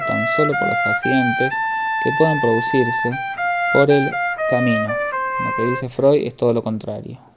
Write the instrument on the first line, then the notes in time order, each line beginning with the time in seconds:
trumpet
0.00 E5
0.51 F5
1.02 G5
1.50 A5
3.11 G5
3.36 F5
3.89 G5
4.12 F5
4.37 D#5
4.87 D5
5.12 C5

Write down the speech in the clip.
tan solo por los accidentes que puedan producirse por el camino. Lo que dice Freud es todo lo contrario.